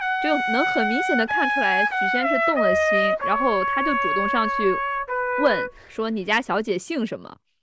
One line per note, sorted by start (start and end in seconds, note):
0.00 1.26 F#5
1.27 1.90 G#5
1.91 2.22 F#5
2.22 2.54 E5
2.55 3.18 D#5
3.20 5.08 C#5
5.08 5.71 B4